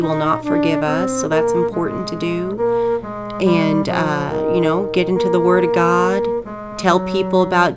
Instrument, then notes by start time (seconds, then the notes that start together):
bassoon
0.00 D#4
0.43 D4
0.85 C4
1.29 A#3
1.70 G#3
2.56 A#3
3.02 G#3
3.43 G3
3.86 F3
4.28 D#3
5.13 A#3
6.44 G#3
6.86 F#3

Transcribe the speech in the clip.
will not forgive us. So that's important to do. And, uh, you know, get into the Word of God, tell people about